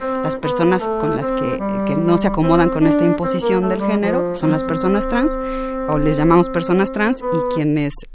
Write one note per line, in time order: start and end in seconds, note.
0.00 0.39 C4
0.42 0.79 B3
0.79 1.19 A3
1.20 1.58 C4
1.58 2.38 G3
2.42 2.79 C4
2.79 3.19 D4
3.22 3.41 C4
3.41 3.61 A#3
3.61 3.79 A3
3.79 3.99 G3
4.01 4.39 F3
4.39 7.19 C4
7.19 7.59 B3